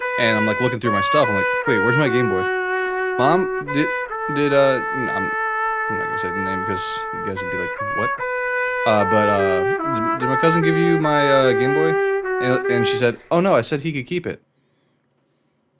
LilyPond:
\new Staff \with { instrumentName = "trumpet" } { \time 4/4 \tempo 4 = 147 b'2 cis''4 b'4 | ais'4 fis'2.~ | fis'4 b'4 a'2~ | a'1~ |
a'2 b'4 cis''4 | b'2 a'4 g'4 | e'4 a'4 g'4 a'4 | g'2 fis'4 g'4 | }